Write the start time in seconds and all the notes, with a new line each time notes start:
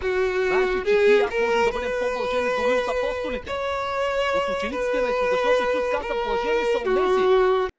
0.01 F#4
0.84 G#4
1.30 A#4
1.71 B4
3.46 C#5
4.71 B4
6.02 A#4
6.85 F#4